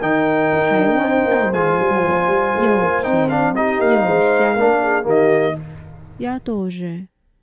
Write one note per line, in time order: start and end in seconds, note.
0.00 0.51 D#3
0.00 1.53 D#4
0.00 1.01 A#4
0.00 1.52 G5
0.52 0.76 D#4
0.76 1.01 D4
1.01 1.24 C4
1.01 3.53 C5
1.24 1.49 A#3
1.51 1.77 G#3
1.51 3.03 F4
1.51 3.03 G#5
1.79 2.03 G3
2.03 2.27 F3
2.27 2.52 G3
2.55 2.80 G#3
2.81 3.05 A#3
3.03 3.79 C4
3.03 3.28 D#4
3.03 3.28 G5
3.29 3.54 D4
3.29 3.54 F5
3.55 4.57 D#4
3.55 4.02 G4
3.55 3.80 D#5
3.79 4.04 A#3
3.79 5.06 F5
4.02 4.55 G#3
4.02 4.52 C5
4.52 5.05 A#3
4.52 5.02 D4
4.52 4.77 A#4
4.82 5.05 G#4
5.02 5.56 D#3
5.02 5.53 A#3
5.02 5.55 G4
5.09 5.60 D#5